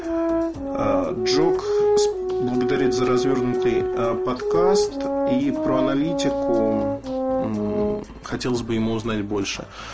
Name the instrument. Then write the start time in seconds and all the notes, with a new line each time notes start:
horn
0.00 E4
0.53 C#4
1.09 F#4
1.61 G#4
2.11 F#4
4.38 G#4
4.89 C#4
5.43 D#4
5.95 C#4
7.01 C4
7.50 G#3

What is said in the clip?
А, Джок благодарит за развернутый э, подкаст и про аналитику хотелось бы ему узнать больше.